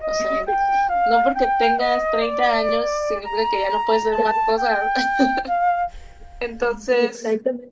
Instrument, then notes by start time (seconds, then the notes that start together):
flute
0.00 D#5
0.46 G5
0.88 F5
1.34 G5
1.79 D#5
2.20 D5
3.24 A#5
4.11 A5
4.56 G5
5.46 F5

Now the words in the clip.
o sea, no porque tengas 30 años significa que ya no puedes hacer más cosas. Entonces,